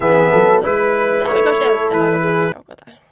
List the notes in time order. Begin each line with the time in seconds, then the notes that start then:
0.00 E3 B3 G#4 E5
0.31 F#3 A4
0.61 G#3 E4 B4
1.26 A3 C#5
1.59 A4
1.91 E3 B4
2.20 G#4